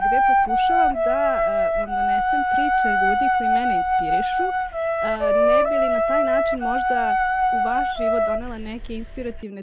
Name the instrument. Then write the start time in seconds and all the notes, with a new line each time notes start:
flute
0.00 G5
0.46 F#5
0.93 E5
1.85 F#5
4.72 E5
5.19 D5
5.64 E5
6.59 F#5
7.95 E5